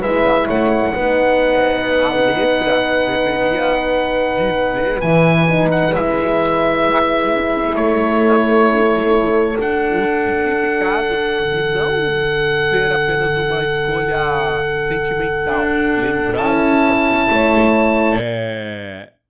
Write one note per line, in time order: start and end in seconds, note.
0.00 0.47 G#3
0.00 0.96 E4
0.00 0.45 B4
0.00 0.47 E5
0.47 0.94 A3
0.47 0.92 C#5
0.47 5.00 F#5
0.93 5.02 B3
0.93 5.02 D#4
0.93 7.74 B4
5.00 5.93 E3
5.00 5.47 E4
5.00 5.68 G#5
5.48 5.94 D#4
5.71 5.94 F#5
5.94 7.75 G#3
5.94 9.57 E4
5.94 7.75 E5
7.75 9.57 A3
7.75 17.30 A4
7.75 9.57 C#5
9.57 16.39 D4
9.57 11.40 D4
9.57 16.37 F#5
11.40 15.47 D3
15.47 16.38 D4
16.37 17.29 C#4
16.37 18.21 E4
16.37 18.19 A5
17.30 18.21 A3
17.30 18.21 C#5